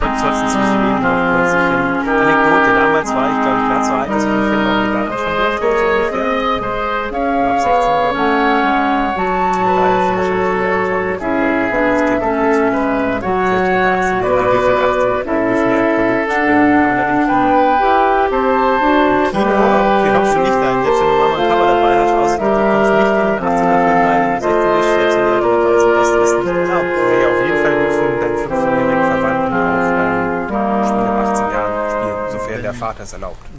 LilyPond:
<<
  \new Staff \with { instrumentName = "flute" } { \time 4/4 \tempo 4 = 59 gis'2 ais'4 gis'4 | dis''2. f''4 | fis''4 a''4 cis''4 e''4~ | e''4 fis''4 d''4 e''4 |
fis''4 g''4 a''4 g''4~ | g''8 a''8 f''4 e''4 f''4 | dis''4 d''4 c''4 ais'4 | c''4 gis'4 ais'4 c''4 | }
  \new Staff \with { instrumentName = "oboe" } { \time 4/4 dis'4 f'4 g'4 dis'4 | ais'4 c''8 cis''8 dis''8 c''8 cis''4~ | cis''4. b'8 a'4 gis'4 | a'8 b'8 cis''4 b'4 a'4~ |
a'4 b'4 c''4 b'4 | c''2 ais'4 a'4 | c''4 ais'4 gis'2 | g'4 f'4 dis'2 | }
  \new Staff \with { instrumentName = "clarinet" } { \time 4/4 c'4. cis'4. c'4 | dis'4 gis'2. | cis'4 fis'2 e'8 d'8 | cis'4 fis'2 e'4 |
d'4. g'4 fis'8 g'4~ | g'4 f'4 g'4 c'4 | f'1 | c'2 ais4 gis4 | }
  \new Staff \with { instrumentName = "bassoon" } { \time 4/4 gis8 g8 f4 dis4 gis4 | g4 gis8 ais8 c'8 gis8 cis'8 b8 | a8 gis8 fis2 cis'8 b8 | a8 gis8 fis4 b4 cis'4 |
d'4 b8 e'8 c'8 d'8 g4 | c'8 ais8 a4 g4 f4 | a4 ais4 f8 dis8 d4 | e4 f4 g4 gis4 | }
>>